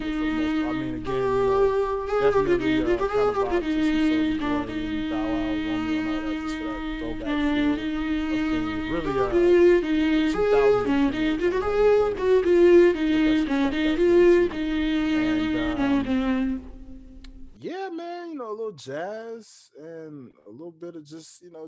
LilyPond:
\new Staff \with { instrumentName = "viola" } { \time 4/4 \tempo 4 = 116 dis'2 g'2 | gis'8 g'16 f'16 dis'8 f'16 g'16 gis'8 g'16 f'16 dis'4~ | dis'8 d'8 dis'2.~ | dis'2 d'4 dis'4~ |
dis'4. g'8 f'4 dis'4 | gis'4 cis'8 dis'8 f'16 fis'16 gis'4 fis'8 | f'4 dis'4 cis'8 dis'8 f'4 | dis'2~ dis'8 cis'8 c'4 | }